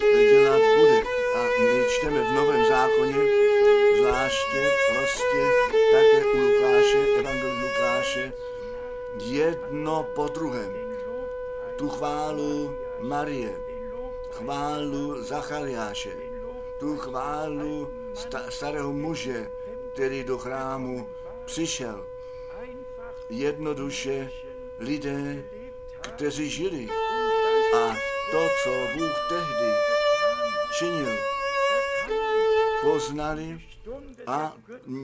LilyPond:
\new Staff \with { instrumentName = "violin" } { \time 4/4 \tempo 4 = 58 gis'8 a'8 b'4 a'4 gis'4 | cis''4 b'8 a'8 gis'4 cis''4 | b'1~ | b'1~ |
b'1~ | b'1~ | b'2 a'4 cis''4 | d''2 cis''4 a'4 | }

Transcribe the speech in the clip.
dělat bude. A my čteme v Novém zákoně, zvláště prostě také u Lukáše, Evangelii Lukáše, jedno po druhém. Tu chválu Marie, chválu Zachariáše, tu chválu sta- starého muže, který do chrámu přišel. Jednoduše lidé, kteří žili a to, co Bůh tehdy činil, poznali a